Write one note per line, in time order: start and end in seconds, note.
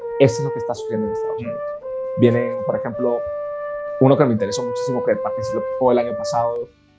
0.00 0.73 A#4
0.75 1.44 A4
1.44 1.80 D5
1.82 2.91 C5
2.92 4.38 D5
4.38 5.11 B4
5.11 5.84 C5
5.85 6.56 D5